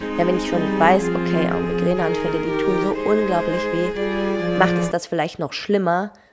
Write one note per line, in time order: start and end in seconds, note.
0.00 0.47 G#3
0.00 1.93 C4
0.00 0.98 D#4
0.00 1.97 G#4
0.51 0.98 G3
0.98 1.96 F3
0.98 1.50 F4
1.52 2.46 G#4
1.97 2.96 D#3
1.97 3.93 D#4
1.97 2.93 A#4
2.46 2.94 G4
2.93 3.94 G#3
2.93 4.91 G#4
2.93 3.92 C5
3.94 4.39 G3
3.94 4.92 F4
3.94 4.92 D5
4.39 4.88 F3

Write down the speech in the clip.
Ja, wenn ich schon weiß, okay, auch Migräneanfälle, die tun so unglaublich weh, macht es das vielleicht noch schlimmer,